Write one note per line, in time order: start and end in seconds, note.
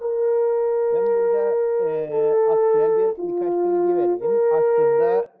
0.00 2.10 A#4
2.10 3.15 A4
3.18 4.21 F4
4.21 5.26 A#4